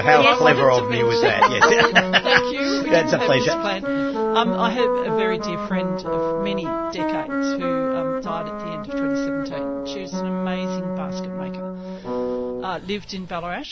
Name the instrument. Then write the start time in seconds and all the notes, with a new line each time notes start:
bassoon
0.00 B3
0.96 A#3
1.29 G#3
1.60 A#3
1.91 F#3
2.21 B3
2.53 C#4
2.84 D#4
3.16 B3
3.46 E4
3.82 C#4
4.12 A3
4.43 F#3
4.76 B3
5.05 A3
5.38 G#3
5.69 F#3
6.03 E3
6.61 E4
6.97 D#4
7.27 C#4
7.59 C4
8.23 G#3
8.86 C#4
9.49 C#3
10.11 F#3
12.03 B2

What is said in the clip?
How something I clever of to me was that? Yes. Thank you. We That's didn't a have pleasure. This plan. Um, I have a very dear friend of many decades who um, died at the end of 2017. She was an amazing basket maker. Uh, lived in Ballarat.